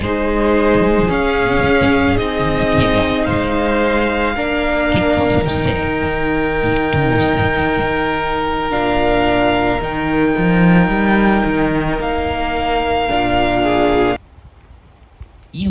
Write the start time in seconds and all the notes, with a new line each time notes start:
0.00 G#3 D#4 G#4 C5
1.08 C#4 F5
2.16 C4 D#4 D#5
3.24 G#3 C5 F5
4.35 A#3 D4 A#4
5.44 D#3 D#4 G5
8.70 A#2 D4 F5
9.79 D#3 D#4 G5
10.37 F3
10.87 G3
11.45 D#3
11.99 A#3 F5
13.08 A#2 D4
13.62 G#4